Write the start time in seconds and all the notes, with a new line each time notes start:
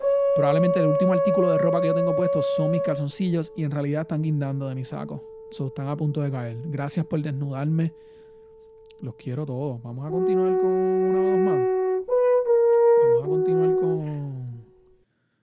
0.00 C#5
3.10 A4
10.09 F#4
12.08 B4
12.45 A#4
13.24 F#4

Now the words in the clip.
Probablemente el último artículo de ropa que yo tengo puesto son mis calzoncillos y en realidad están guindando de mi saco. So, están a punto de caer. Gracias por desnudarme. Los quiero todos. Vamos a continuar con una o dos más. Vamos a continuar con.